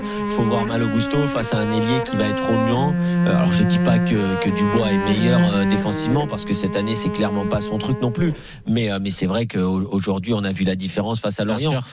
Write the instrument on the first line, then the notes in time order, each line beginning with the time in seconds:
cello
0.00 G#3
0.68 C#4
1.40 A#3
2.06 C4
2.76 F3
4.15 A#3
4.48 G#3
4.82 G3
5.17 F3
5.52 G3
5.84 D#3
6.22 G#3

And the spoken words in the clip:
Faut voir Malo Gusto face à un ailier qui va être remuant. Euh, alors je dis pas que, que Dubois est meilleur euh, défensivement parce que cette année c'est clairement pas son truc non plus. Mais euh, mais c'est vrai qu'aujourd'hui on a vu la différence face à Lorient.